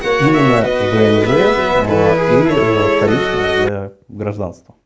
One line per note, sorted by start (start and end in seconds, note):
0.00 0.63 A#3
0.00 1.23 F#4
0.00 0.62 C#5
0.00 0.31 F#5
0.33 0.63 E5
0.62 0.93 B3
0.62 1.84 B4
0.62 1.25 D#5
0.94 1.24 A3
1.25 1.55 G#3
1.25 1.85 B3
1.25 1.86 E5
1.56 1.86 F#3
1.85 2.49 E3
1.85 3.07 E4
1.85 2.16 A4
1.85 2.49 B4
2.16 2.45 G#4
2.45 2.77 A3
2.45 3.67 A4
2.45 3.07 C#5
2.77 3.08 G#3
3.07 3.69 F#3
3.07 3.68 F#4
3.07 3.68 D#5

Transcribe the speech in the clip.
именно ВНЖ э, и э, вторично для гражданства.